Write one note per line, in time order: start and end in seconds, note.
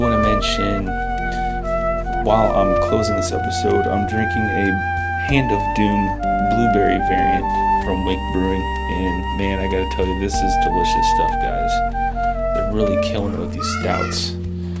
0.00 0.40 D5
0.40 0.81 E5
0.84 1.62 F#5
1.62 2.03 E5
2.03 2.24 F#5
2.28 2.48 E5
2.48 2.87 D5
2.87 3.29 E5
3.29 4.10 F#5
4.10 5.33 G5
5.34 6.16 A5
6.18 6.98 F5
6.98 7.39 G5
7.41 7.82 A5
7.82 10.29 A#5
10.30 10.69 G5
10.69 11.31 A5
11.31 11.50 G5
11.50 11.91 F5
11.92 12.13 G5
12.14 12.33 F5
12.33 12.74 E5
12.78 13.19 D5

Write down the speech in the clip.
want to mention while I'm closing this episode, I'm drinking a Hand of Doom blueberry variant from Wake Brewing. And man, I gotta tell you, this is delicious stuff, guys. They're really killing it with these stouts.